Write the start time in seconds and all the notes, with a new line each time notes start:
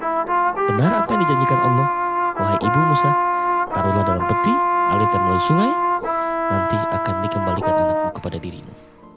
0.00 E4
0.27 F4
0.56 G4
0.82 E4
1.09 F4
2.35 E4
2.63 F4
3.71 E4
4.19 F4
6.04 E4
7.62 D#4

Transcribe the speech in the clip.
Benar apa yang dijanjikan Allah? Wahai ibu Musa, taruhlah dalam peti, alirkan melalui sungai, nanti akan dikembalikan anakmu kepada dirimu.